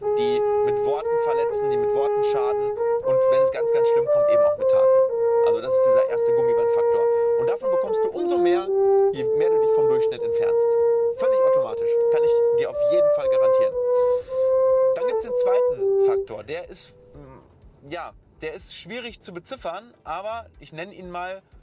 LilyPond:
\new Staff \with { instrumentName = "horn" } { \time 4/4 \tempo 4 = 118 gis'2 ais'4 gis'4~ | gis'4. ais'8 c''4 ais'4 | d''4 c''4 ais'4 c''4 | ais'2. c''8 a'8 |
f'4 g'4 a'2 | ais'2 c''4 ais'4~ | ais'4 d''4 c''4 b'4 | c''4. b'16 a'16 b'4 g'4 | }